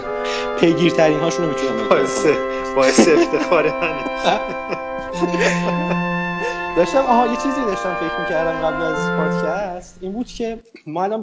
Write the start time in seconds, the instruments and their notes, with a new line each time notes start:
0.00 cello B3, trombone G#4, saxophone D5, oboe F5
0.66 cello C4, trombone G4, saxophone C5, oboe E5
3.22 trombone E4, oboe G5
5.12 cello F3, trombone F4, oboe A5
6.39 cello F4
6.73 cello E4
7.03 cello D4, saxophone D5
7.35 cello C4
7.70 cello A#3, oboe G5
8.31 cello C4, trombone E4, saxophone C5
8.65 oboe F5
8.92 cello F3, trombone A4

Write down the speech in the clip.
پیگیرترین هاشون رو می‌تونم باعث باعث افتخار منه. داشتم آها یه چیزی داشتم فکر می‌کردم قبل از پادکست این بود که ما الان